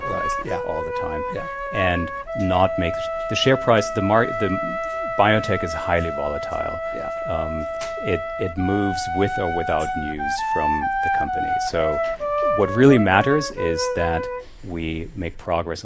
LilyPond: \new Staff \with { instrumentName = "flute" } { \time 4/4 \tempo 4 = 133 cis''4 b'2 cis''4~ | cis''4 e''2.~ | e''1~ | e''1~ |
e''2. fis''4~ | fis''2~ fis''8 g''8 a''4 | g''4 fis''4 e''4 d''4 | cis''8 d''16 e''16 cis''4 b'2 | }